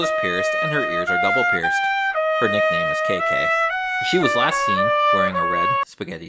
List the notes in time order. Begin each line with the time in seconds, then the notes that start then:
0.01 D#5
1.06 F5
1.62 G5
2.14 D#5
3.18 E5
3.70 F#5
4.22 D5
4.49 C#5
4.75 D5
5.33 C#5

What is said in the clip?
is pierced, and her ears are double pierced. Her nickname is KK. She was last seen wearing a red spaghetti